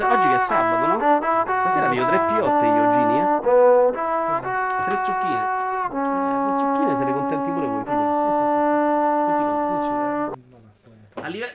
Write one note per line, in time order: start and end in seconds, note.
0.01 0.49 F#4
0.49 0.98 E4
1.00 1.21 D4
1.21 1.46 E4
1.47 1.96 F#4
1.97 2.44 E4
2.44 3.42 D4
3.44 3.93 B3
3.93 4.43 E4
4.43 5.91 F#4
5.91 7.86 C#4
7.86 10.32 D4